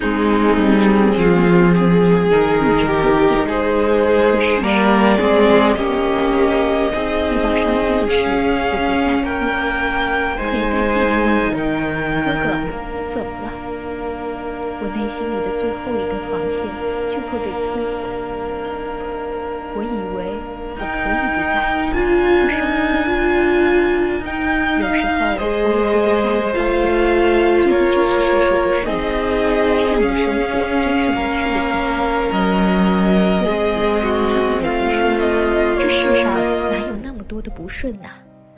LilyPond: <<
  \new Staff \with { instrumentName = "violin" } { \time 4/4 \tempo 4 = 52 gis'2 ais'4 c''4 | d''4 dis''2 f''4 | g''4 gis''4 g''4 f''4~ | f''1~ |
f''2 g''4 gis''4~ | gis''4 g''8 f''8 dis''4 f''4 | cis''4 dis''4 f''2 | dis''2 f''8 dis''8 cis''8 dis''8 | }
  \new Staff \with { instrumentName = "violin" } { \time 4/4 dis'4 f'8 gis'4 g'8 gis'4 | ais'8 gis'8 g'4 gis'2 | ais'4 c''4 ais'2~ | ais'1~ |
ais'1~ | ais'2 c''2 | ais'4 gis'2 ais'4~ | ais'4 gis'8 fis'8 f'2 | }
  \new Staff \with { instrumentName = "viola" } { \time 4/4 c'2 dis'2 | ais8 c'8 cis'4 dis'4 cis'4~ | cis'4 dis'2 d'4~ | d'1~ |
d'2 dis'4 f'8 dis'8 | f'4 dis'4 gis'4 f'4~ | f'4 dis'4 cis'2~ | cis'4 c'2 ais4 | }
  \new Staff \with { instrumentName = "cello" } { \time 4/4 gis8 g8 f4 dis4 gis4 | g8 gis8 ais4 c'4 cis'4 | ais4 gis4 dis4 ais4~ | ais1~ |
ais2 dis'4 d'4~ | d'4 dis'4 gis4 a4 | ais4 c'4 cis'4 ais4 | fis4 gis4 a4 ais4 | }
>>